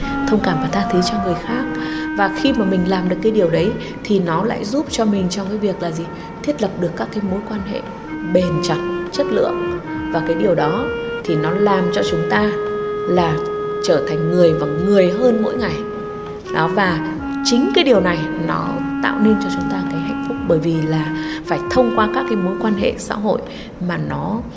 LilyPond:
\new Staff \with { instrumentName = "clarinet" } { \time 4/4 \tempo 4 = 84 cis'8 c'8 ais4 dis'2~ | dis'4 cis'2.~ | cis'2.~ cis'16 dis'8 f'16~ | f'8. fis'8 f'8 dis'4 ais'4 gis'16~ |
gis'1~ | gis'2. fis'8 dis'8 | cis'4 dis'4 cis'2~ | cis'4 dis'4 f'2 | }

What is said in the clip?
thông cảm và tha thứ cho người khác. Và khi mà mình làm được cái điều đấy thì nó lại giúp cho mình trong cái việc là gì? Thiết lập được các cái mối quan hệ bền chặt, chất lượng. Và cái điều đó thì nó làm cho chúng ta là trở thành người và người hơn mỗi ngày. Đó, và chính cái điều này nó tạo nên cho chúng ta cái hạnh phúc. Bởi vì là phải thông qua các cái mối quan hệ xã hội mà nó